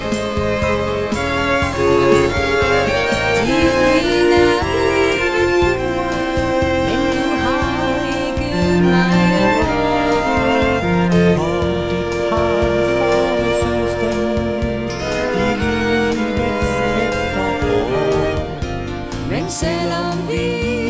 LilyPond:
<<
  \new Staff \with { instrumentName = "violin" } { \time 4/4 \tempo 4 = 104 dis''2 f''4 cis''4 | f''4 g''4 gis''4 ais''4~ | ais''4 a''4 g''2~ | g''2~ g''8. a''8 g''8 a''16~ |
a''8. f''2~ f''8 dis''8 d''16~ | d''1~ | d''2 dis''8 f''8 fis''4 | f''2. dis''4 | }
  \new Staff \with { instrumentName = "violin" } { \time 4/4 c''2 cis''4 gis'4 | cis''2 c''4 ais'4 | c''1~ | c''2.~ c''16 ais'8 c''16~ |
c''8. ais'4 c''4 ais'8 a'8 ais'16~ | ais'1~ | ais'2 gis'4 ais'4 | b'2 ais'8 gis'8 g'4 | }
  \new Staff \with { instrumentName = "viola" } { \time 4/4 gis'2. f'4 | gis'4 ais'4 e'8 dis'8 f'4 | g'4 f'4 e'2~ | e'2~ e'8. f'4 dis'16~ |
dis'8. d'4 c'4 f'4~ f'16~ | f'1~ | f'2 dis'2~ | dis'2 d'4 ais4 | }
  \new Staff \with { instrumentName = "cello" } { \time 4/4 gis2 cis'4 cis4 | cis'8 c'8 ais4 c'4 d'4 | e'4 f'4 c'2~ | c'2~ c'8. f4~ f16~ |
f16 g16 a16 ais4 a4 f4 ais16~ | ais1~ | ais2 b4 ais4 | gis2 ais4 dis4 | }
>>